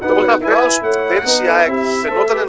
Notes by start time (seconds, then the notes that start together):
0.00 B3 D#4 F#4 F#5
0.40 E4 B4 G#5
0.81 A3 C#5 F#5
1.25 B3 D#4 B4
1.44 A4
1.63 C4 E4 G4 E5
2.07 A3 A4 C5
2.29 G4 B4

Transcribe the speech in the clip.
Το Τώρα περσινό, φέτος, πέρυσι η ΑΕΚ φαινόταν